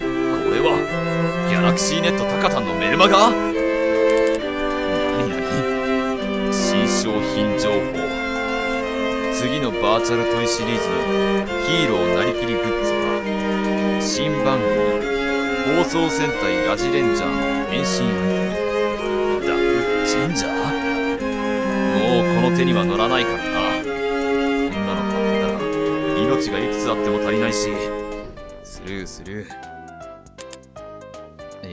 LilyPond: <<
  \new Staff \with { instrumentName = "violin" } { \time 4/4 \tempo 4 = 68 e''2 d''4 e''4 | c''4 d''4 e''4 d''4 | c''4 f''4 dis''4 d''4 | dis''4 f''8 dis''8 d''4 dis''4 |
c''4 f''4 fis''4 f''4 | dis''2 f''4 g''4 | gis''2 g''4 f''4 | dis''4 cis''4 c''2 | }
  \new Staff \with { instrumentName = "violin" } { \time 4/4 g'4 c''4. b'4. | a'4 g'2~ g'8 f'8 | dis'4 c''2 ais'4~ | ais'4 c''4 ais'2 |
gis'2 ais'8 c''8 cis''4~ | cis''4 c''8 ais'8 gis'4 ais'4 | c''2 cis''8 dis''8 gis'4 | ais'4 gis'8 g'8 gis'2 | }
  \new Staff \with { instrumentName = "viola" } { \time 4/4 e'8 f'8 g'2 e'4~ | e'4 d'4 c'4 b4 | c'2. f'4 | g'4 f'2 dis'4~ |
dis'4 cis'4. dis'8 f'8 cis'8 | ais'4 gis'8 fis'8 f'8 dis'8 cis'4 | c'4 f'4. dis'8 cis'4 | ais4 dis'2. | }
  \new Staff \with { instrumentName = "cello" } { \time 4/4 c8 d8 e8 f8 g4 gis4 | a4 b4 c'4 g4 | c4 a2 ais4 | a8 g8 a4 ais8 gis8 g4 |
gis4 cis'8 c'8 ais4 gis4 | fis4 gis4 cis'8 c'8 ais4 | gis8 g8 f4 ais8 c'8 cis'4 | g4 dis4 gis2 | }
>>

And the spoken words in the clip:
これは、ギャラクシーネットタカタンのメルマガ？なになに新商品情報。次のバーチャルトイシリーズのヒーローなりきりグッズは、新番組、放送戦隊ラジレンジャーの変身アイテム。ダフチェンジャーもうこの手には乗らないからな。こんなの買ってたら、命がいくつあっても足りないし、スルースルー。